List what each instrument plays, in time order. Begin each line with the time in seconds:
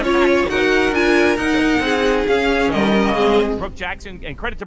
0.00 cello C#4, viola F4, violin C#5
0.47 cello D#4, viola F#4, violin A#4 F#5
0.91 cello D4, viola F4, violin G#5
1.36 cello D#4, viola D#4, violin F#5
1.79 cello C4, violin G#4
2.27 cello C#4, viola C#4, violin F5
2.71 cello G3, violin A#4 D#5
3.13 cello G#3, viola C4, violin G#4